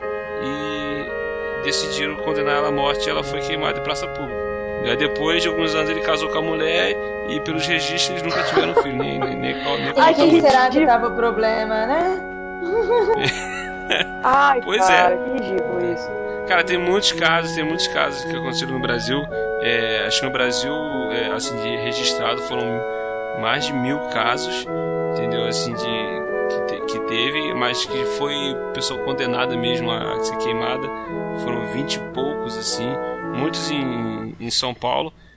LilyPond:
<<
  \new Staff \with { instrumentName = "trumpet" } { \time 4/4 \tempo 4 = 56 dis''2. f''4 | dis''2. f''4~ | f''2 fis''2~ | fis''1 |
gis''2 fis''2 | e''4 fis''2 e''4 | d''4 cis''4 b'2 | cis''4 b'4 a'2 | }
  \new Staff \with { instrumentName = "horn" } { \time 4/4 c''4 cis''4 c''4 cis''4 | c''2. cis''4 | gis'4 ais'2.~ | ais'2 b'2~ |
b'4. cis''16 dis''16 cis''4 b'8 a'8 | gis'4 cis''4 b'8 fis'8 gis'4 | fis'4 e'8 fis'8 gis'4 e'4~ | e'2~ e'8 dis'8 e'4 | }
  \new Staff \with { instrumentName = "trombone" } { \time 4/4 gis'4 ais'4 gis'2~ | gis'1 | cis'1~ | cis'2 dis'2 |
e'2. dis'4 | e'2 dis'4 b4 | a8 b8 cis'8 dis'8 e'4 b4 | a4 gis4 a8 b8 cis'4 | }
  \new Staff \with { instrumentName = "tuba" } { \time 4/4 gis4. g8 gis4 cis4 | gis2. cis4 | cis'8 c'8 ais8 gis8 fis2~ | fis2 b8 ais8 gis8 fis8 |
e8 fis8 e4 a4 b8 c'8 | cis'8 b8 a4 b4 e4 | fis8 gis8 a4 gis8 fis8 gis8 e8 | a4 e4 fis4 e4 | }
>>